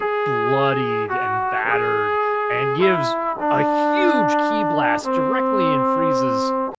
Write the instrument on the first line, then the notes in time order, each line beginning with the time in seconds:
trombone
0.00 G#4
1.09 F#4
1.70 G#4
2.80 E4
3.39 D4
5.03 C4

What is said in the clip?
bloodied and battered and gives a huge ki blast directly in Frieza's